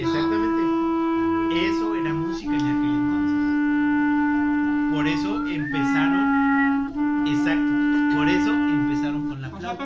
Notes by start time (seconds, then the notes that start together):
0.00 E4
2.42 D4
5.68 C#4
6.94 D4